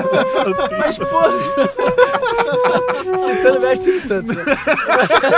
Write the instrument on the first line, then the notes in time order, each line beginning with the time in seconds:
saxophone
0.00 C5
0.47 C#5
0.69 D#5
0.96 C#5
1.74 B4
1.97 C#5
2.25 A#4
2.50 B4
3.00 F#4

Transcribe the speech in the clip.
Mas, pô. Citando o Mestre Santos. Né?